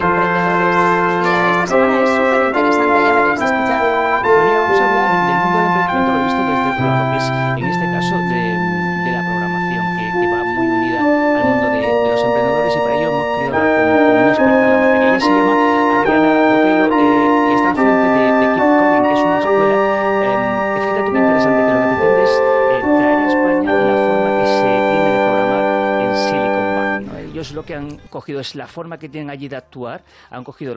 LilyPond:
<<
  \new Staff \with { instrumentName = "trumpet" } { \time 4/4 \tempo 4 = 71 c''4. d''8 e''4 f''4 | g''4 a''2 g''4~ | g''4 a''2.~ | a''2 ais''2 |
g''4 gis''4 ais''4 g''4 | ais''4 a''4. ais''4.~ | ais''4 a''2. | g''1 | }
  \new Staff \with { instrumentName = "horn" } { \time 4/4 a'2 c''4 a'4 | c''1~ | c''1~ | c''4 d''2. |
ais'4 c''4 ais'2~ | ais'4 dis''4 d''2~ | d''4 dis''4 c''4 d''8 c''8 | b'1 | }
  \new Staff \with { instrumentName = "trombone" } { \time 4/4 f'2 g'4 f'4 | e'4 f'2. | e'4 f'2.~ | f'1 |
dis'2 f'4 dis'4 | f'4 g'4 fis'4 g'4~ | g'2. fis'4 | d'1 | }
  \new Staff \with { instrumentName = "tuba" } { \time 4/4 f2 c'4 d'4 | c'8 ais8 a8 g8 f4 c'4 | c4 f2. | f'8 e'8 d'8 c'8 ais2 |
dis'8 d'8 c'4 d'4 dis'4 | d'4 c'4 d'4 g4~ | g4 c'4 a4 d'4 | g1 | }
>>